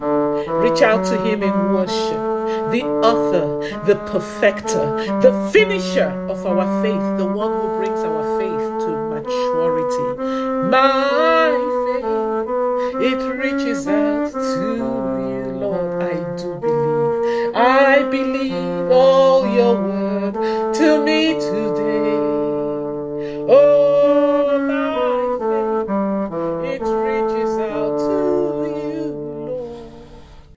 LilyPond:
\new Staff \with { instrumentName = "bassoon" } { \time 4/4 \tempo 4 = 65 d8 e8 fis8 g8 a4 d4 | gis4 a8 g8 fis4 g4 | a2 b4 c'4 | b4 a8 b8 c'8 cis'8 d'8 c'8 |
c4 f4 ais4 c'4 | f4 g4 a4 d4~ | d2 d'8 cis'8 b8 a8 | g8 e8 a4 d2 | }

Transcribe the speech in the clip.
Reach out to Him in worship. The author, the perfecter, the finisher of our faith, the one who brings our faith to maturity. My faith, it reaches out to you, Lord. I do believe. I believe all your word to me today. Oh, it reaches out to you, Lord.